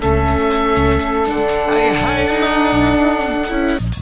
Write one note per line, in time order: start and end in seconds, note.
0.00 1.26 A3
0.00 1.26 C#4
0.00 3.79 A4
0.00 1.27 E5
1.26 2.53 D3
1.26 3.47 D4
1.26 3.79 F#5
2.53 3.48 D4
3.49 3.79 C#4
3.49 3.79 E4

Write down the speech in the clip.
Are you high enough